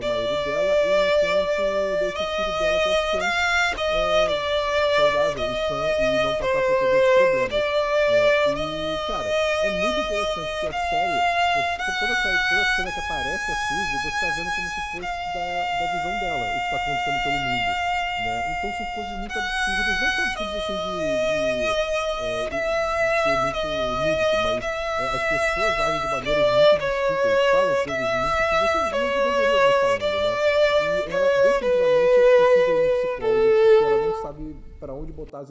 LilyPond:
\new Staff \with { instrumentName = "violin" } { \time 4/4 \tempo 4 = 56 d''2 dis''4 f''8 dis''8 | d''4 dis''4 c''4 d''4 | dis''2 f''4 fis''4 | gis''2 f''2~ |
f''2 fis''4 dis''4~ | dis''4 e''4 dis''4 e''4~ | e''8 d''8 cis''4 e''4 cis''4 | d''4 cis''8 b'4. a'4 | }